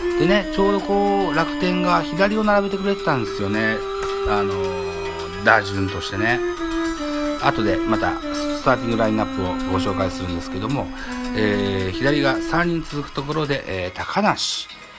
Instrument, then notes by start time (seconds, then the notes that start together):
viola
0.00 F4
0.40 D#4
0.81 D4
2.47 G4
6.16 F4
6.58 E4
6.98 D4
7.42 E4
8.21 D4
8.62 C4
11.05 B3
11.91 E4